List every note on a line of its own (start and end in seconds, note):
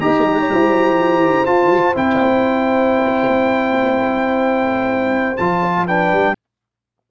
0.00 0.49 D#4
0.00 1.45 G4
0.00 0.39 D#5
0.00 1.45 A#5
0.39 0.51 C#5
0.52 1.46 E4
0.52 5.85 C5
1.45 1.94 F4
1.45 1.95 F4
1.45 1.94 A5
1.94 5.37 C4
1.94 5.35 E4
1.94 5.36 G5
5.36 6.12 F3
5.36 5.88 F4
5.36 5.85 A5
5.85 6.35 D4
5.85 6.34 B4
5.85 6.35 G5
6.12 6.35 G3